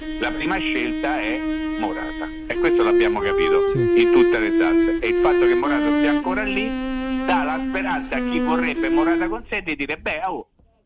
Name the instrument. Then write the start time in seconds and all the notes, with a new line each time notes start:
viola
0.00 D#4
2.53 F4
3.16 G4
3.76 F4
4.37 E4
5.03 F4
5.63 D4
6.22 C4
8.12 B3
8.74 E4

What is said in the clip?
la prima scelta è Morata. E questo l'abbiamo capito Sì. in tutte le salse. E il fatto che Morata stia ancora lì dà la speranza a chi vorrebbe Morata con sé di dire, beh, oh,